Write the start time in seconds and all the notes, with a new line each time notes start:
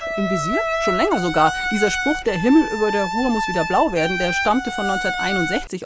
0.00 E5
1.10 F#5
2.26 A5
3.95 G5
4.50 F#5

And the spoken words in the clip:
im Visier? Schon länger sogar. Dieser Spruch, der Himmel über der Ruhr muss wieder blau werden, der stammte von 1961